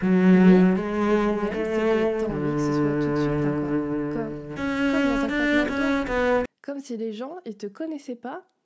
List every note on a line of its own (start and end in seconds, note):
0.01 0.76 F#3
0.76 1.52 G#3
1.53 2.29 A3
2.29 4.56 D3
4.56 5.29 C#4
5.29 5.67 D4
5.68 6.06 C#4
6.07 6.45 B3